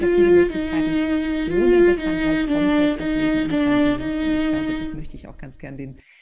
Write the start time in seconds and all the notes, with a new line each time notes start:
0.00 F4
0.50 D#4
1.49 F4
1.97 D#4
2.47 D4
2.99 D#4
3.50 D4
3.98 D#4